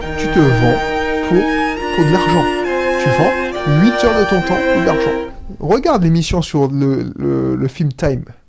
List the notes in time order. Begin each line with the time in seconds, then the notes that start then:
0.00 D#3 D#4 A#4 G5
0.88 D#4
1.34 G#5
1.76 D4 F4 A#5
2.63 C4 C5 G#5
3.51 A#3 D5 G5
4.40 C4 E4 C5
4.85 A#4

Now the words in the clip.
tu te vends pour, pour de l'argent tu vends 8 heures de ton temps pour de l'argent. Regarde l'émission sur le, film Time,